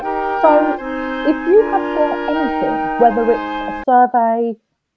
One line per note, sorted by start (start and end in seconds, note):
0.00 0.39 D#4
0.00 0.41 G4
0.00 0.77 A#4
0.00 0.77 G5
0.42 0.78 D4
0.42 0.79 F4
0.77 1.54 C4
0.77 1.56 D#4
0.77 1.54 C5
0.77 2.31 G#5
1.54 2.31 D4
1.54 2.30 F4
1.54 3.09 A#4
2.30 3.83 D#4
2.30 3.08 D#4
2.30 3.08 G5
3.08 3.84 G#3
3.08 3.84 C5
3.08 3.84 G#5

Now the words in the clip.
So if you have got anything, whether it's a survey,